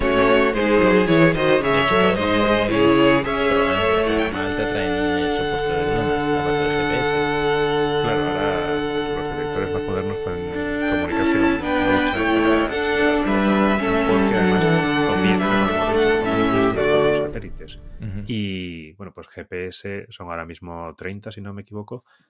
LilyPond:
<<
  \new Staff \with { instrumentName = "violin" } { \time 4/4 \tempo 4 = 111 cis''4 c''4 cis''8 dis''8 e''4 | dis''4 cis''4 e''4. fis''16 g''16 | fis''1~ | fis''1~ |
fis''1 | g''8 a''4 g''2 fis''8~ | fis''8 e''2 fis''4.~ | fis''8 e''4 fis''8 e''4 d''4 | }
  \new Staff \with { instrumentName = "violin" } { \time 4/4 fis'4 gis'4. c''8 cis''4 | c''4 gis'4 cis''2 | a'1~ | a'1~ |
a'1~ | a'4. b'4 cis''4 a'8~ | a'8 b'4 a'2~ a'8~ | a'8 b'8 a'4. g'8 fis'4 | }
  \new Staff \with { instrumentName = "viola" } { \time 4/4 cis'4 dis'4 e'8 fis'8 gis'8 a'8 | dis'8 gis'8 e'4 gis'4 a'8 e'8 | d'1~ | d'1~ |
d'1~ | d'8 e'4 d'4 e'4 d'8~ | d'4. cis'4 d'4.~ | d'2 cis'4 a4 | }
  \new Staff \with { instrumentName = "cello" } { \time 4/4 a4 gis8 fis8 e8 dis8 cis8 fis8 | gis4 cis4 cis'4 a4 | d'2 d2~ | d1~ |
d2.~ d8 d'8~ | d'8 cis'4 b4 a4 d'8~ | d'8 g4 a8 g8 fis8 e8 d8 | fis8 g8 a4 a,4 d4 | }
>>